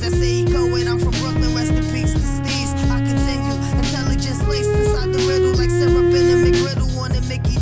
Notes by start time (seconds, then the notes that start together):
0.03 F4
1.11 D#4
2.22 C#4
4.42 G#4
5.01 F#4
5.56 F4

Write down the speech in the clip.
That say he it, I'm from Brooklyn, rest in peace to Steez. I continue, intelligence laced inside the riddle, like syrup in a McGriddle on the Mickey